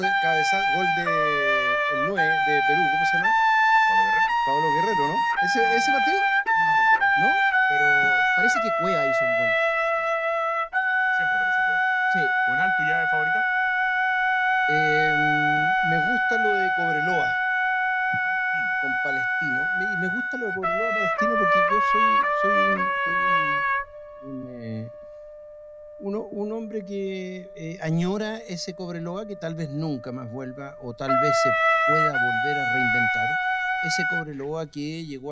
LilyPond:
\new Staff \with { instrumentName = "trumpet" } { \time 4/4 \tempo 4 = 56 g''4 d''4 g''4 a''4 | ais''4 g''4 a''8 g''8 fis''4 | e''2 fis''2~ | fis''1~ |
fis''2.~ fis''16 e''8 d''16~ | d''16 cis''8 d''8 cis''4 d''4.~ d''16~ | d''1~ | d''4 e''4 fis''2 | }